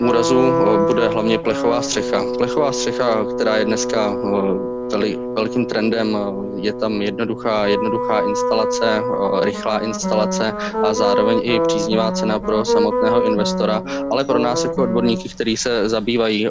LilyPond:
\new Staff \with { instrumentName = "bassoon" } { \time 4/4 \tempo 4 = 126 e2. cis4 | b,1~ | b,1~ | b,1 |
b1 | gis4 fis4 gis8 a8 b4 | e4 fis4 gis8 ais8 b4 | fis4 cis4 d8 e8 fis4 | }